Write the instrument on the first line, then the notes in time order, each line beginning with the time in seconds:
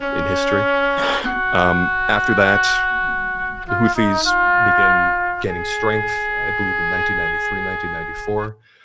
oboe
0.00 C#4
1.24 F#4
3.67 F4
3.94 D#4
4.24 F4
5.48 G#4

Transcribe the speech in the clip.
in history. Um, after that, the Houthis begin gaining strength, I believe in 1993, 1994.